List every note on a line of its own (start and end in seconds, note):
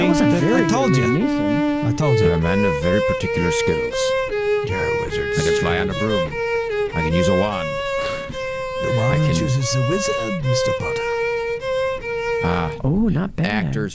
0.00 0.39 D4
0.39 0.79 E4
0.80 1.20 F#4
1.20 2.00 D4
2.00 2.40 A4
2.42 2.81 B4
2.81 3.20 C5
3.20 3.90 A#4
3.90 4.29 C5
4.29 4.68 G#4
4.68 5.08 A#4
5.09 5.89 G#4
5.91 6.07 C#5
6.07 6.27 C5
6.31 6.69 A#4
6.69 6.89 G#4
6.91 7.10 A#4
7.10 7.50 C5
7.50 8.30 C#5
8.31 9.59 C5
9.59 10.39 C#5
10.43 10.79 C5
10.79 11.59 A#4
11.60 12.00 C5
12.01 12.81 A#4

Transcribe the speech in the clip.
that was a That- I very told good ya. Liam Neeson. I told you. I'm a man of very particular skills. You're a wizard. I can fly on a broom. I can use a wand. The one can- chooses the wizard, Mr. Potter. Ah, Oh, not bad. actor's